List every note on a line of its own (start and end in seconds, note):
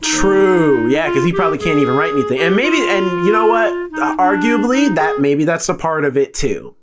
0.01 1.03 D#4
1.03 1.29 F4
1.30 1.57 G4
1.58 2.34 G#4
2.34 2.60 G4
2.61 3.90 F4
3.90 4.16 D#4
4.17 4.69 D4
4.70 4.96 D#4
4.96 5.22 G#4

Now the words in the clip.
True. Yeah, because he probably can't even write anything. And maybe, and you know what? Uh, arguably, that maybe that's a part of it too.